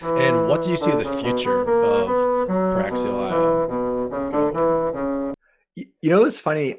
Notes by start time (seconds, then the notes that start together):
0.02 E3
0.80 D3
1.03 C#3
1.22 B2
1.44 B3
1.65 A#3
2.05 B3
2.47 F#3
2.87 B2
3.29 E3
3.67 B2
4.10 C#3
4.31 D3
4.53 E3
4.92 C#3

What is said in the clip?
and what do you see the future of Paraxial IO going? You know what's funny?